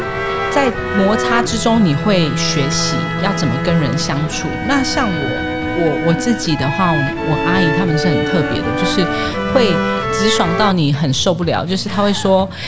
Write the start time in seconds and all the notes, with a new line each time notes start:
0.00 A#3 G4 C#5 E5
0.71 B3 F#4 B4 D#5
1.44 E3 G#4 E5
4.30 B3 D#4 F#5
6.47 E4 G#5
7.16 C#4 A4 A5
7.86 D4 F#5
8.25 C#4
8.58 B3 D5 G5
8.95 A3 F#5
9.32 G3 B4 E5
10.01 A3 A4 C#5
10.39 G4